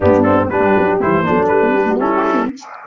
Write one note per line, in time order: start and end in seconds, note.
0.00 0.50 G2
0.00 0.24 B3
0.00 0.49 D4
0.00 0.23 G4
0.23 0.49 C4
0.23 0.47 A4
0.49 0.75 G3
0.49 1.00 D4
0.49 1.25 G4
0.49 0.99 B4
0.75 1.00 F#3
1.00 1.27 E3
1.00 1.24 E4
1.00 1.47 C5
1.24 1.49 F#3
1.24 1.98 D4
1.24 1.74 A4
1.47 2.49 G3
1.47 1.97 B4
1.74 1.86 G4
1.89 1.99 F#4
1.98 2.48 C#4
1.98 2.49 E4
1.98 2.49 A4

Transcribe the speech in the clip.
E de uma hora para outra, nós modificamos novamente